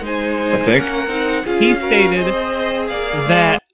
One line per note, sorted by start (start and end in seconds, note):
0.00 0.71 G#3
0.00 0.71 D#4
0.00 0.71 C5
0.00 0.77 G#5
0.71 1.07 A#3
0.71 1.07 C#4
0.71 1.43 A#4
0.71 1.46 F#5
1.07 1.43 C4
1.07 1.44 D#4
1.43 2.18 C#4
1.43 1.78 F4
1.43 1.79 G#4
1.43 2.17 F5
1.78 2.14 F#4
1.78 2.15 A#4
2.15 2.90 C4
2.15 3.58 G#4
2.15 2.86 C5
2.15 2.87 D#5
2.87 3.24 A#3
2.87 3.58 D5
2.87 3.58 F5
3.24 3.58 G#3